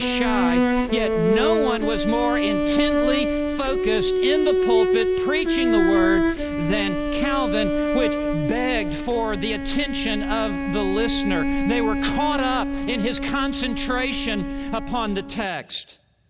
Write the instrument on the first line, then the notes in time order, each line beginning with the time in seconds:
viola
0.00 B3
0.88 A3
1.80 D4
3.67 F#4
5.45 E4
6.36 D4
9.11 C#4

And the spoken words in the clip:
shy, yet no one was more intently focused in the pulpit preaching the word than Calvin, which begged for the attention of the listener. They were caught up in his concentration upon the text.